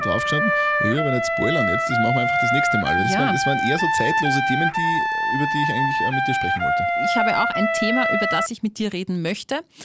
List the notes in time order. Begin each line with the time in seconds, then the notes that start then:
0.00 D5
0.96 E5
1.89 F5
2.84 G5
3.78 A5
4.24 G5
4.73 A5
6.11 G5
6.59 F5
7.53 E5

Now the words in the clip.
draufgestanden. Ich will aber nicht spoilern jetzt, das machen wir einfach das nächste Mal. Weil das, Ja. waren, das waren eher so zeitlose Themen, die, über die ich eigentlich äh, mit dir sprechen wollte. Ich habe auch ein Thema, über das ich mit dir reden möchte,